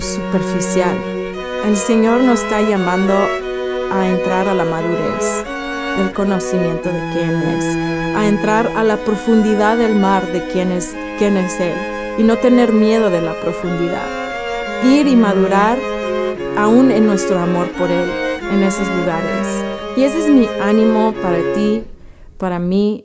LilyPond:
<<
  \new Staff \with { instrumentName = "violin" } { \time 4/4 \tempo 4 = 88 cis''2 dis''4 e''4 | fis''8 e''8 dis''2 e''4 | fis''4 dis''4 gis''2~ | gis''4 fis''2. |
gis''2 dis''2 | f''2 dis''2 | cis''2 fis''4 f''4 | e''8 dis''2~ dis''8 cis''4 | }
  \new Staff \with { instrumentName = "violin" } { \time 4/4 ais'2 b'2 | cis''4 b'2. | cis''4 b'2.~ | b'1 |
c''1 | cis''2. c''4 | gis'2 ais'8 c''8 cis''4~ | cis''2 c''4 gis'4 | }
  \new Staff \with { instrumentName = "viola" } { \time 4/4 fis'2. gis'4 | fis'2. gis'4 | cis'4 fis'4 e'2~ | e'4 dis'2.~ |
dis'2 gis'2~ | gis'4 ais'2 gis'8 fis'8 | f'4. dis'8 cis'8 dis'8 f'8 cis'8 | ais'4 gis'4. fis'8 f'4 | }
  \new Staff \with { instrumentName = "cello" } { \time 4/4 fis2 b8 ais8 gis4 | ais4 b4. ais8 gis4 | ais4 b4 e2~ | e4 b2. |
gis1 | cis'8 c'8 ais8 gis8 fis4 gis4 | cis4 cis'8 c'8 ais4 gis4 | g4 gis2 cis4 | }
>>